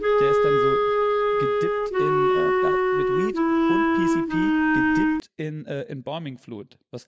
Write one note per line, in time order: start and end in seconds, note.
0.00 1.90 G#4
1.90 3.32 F#4
3.32 4.27 E4
4.27 5.20 D#4